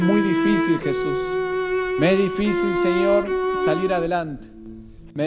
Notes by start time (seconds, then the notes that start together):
0.00 E4
0.82 F#4
2.44 F4
3.26 F#4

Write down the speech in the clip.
muy difícil, Jesús. Me es difícil, Señor, salir adelante. Me